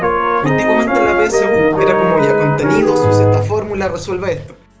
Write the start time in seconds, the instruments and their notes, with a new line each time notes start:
0.00 tuba A#3, trombone F4, horn A#4, trumpet C#5
0.44 tuba C4, trombone D#4, horn G#4, trumpet D#5
0.65 horn F#4
0.85 trombone C#4, tuba C#4, horn F4, trumpet F5
1.29 tuba G3, trombone A#3, horn A#4, trumpet D#5
1.55 tuba D#3
1.75 tuba G3, trombone D#4, trumpet C#5
2.17 tuba G#3, trumpet B4
2.41 horn G#4
2.61 tuba D#3, trombone C#4, horn G4, trumpet A#4
2.82 trombone B3, trumpet G#4
3.01 tuba G#2, horn D#4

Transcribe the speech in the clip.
antiguamente la PSU era como ya contenidos, use esta fórmula, resuelva esto.